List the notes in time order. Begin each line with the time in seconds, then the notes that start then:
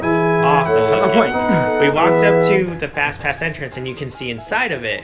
0.00 E3 E4 G#4 G#5
0.65 A3 C#5 F#5
1.33 B3 D#4 B4
1.64 A4
1.95 E3 B3 G#4 E5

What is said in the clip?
awful. That's not the point. we walked up to the fast pass entrance and you can see inside of it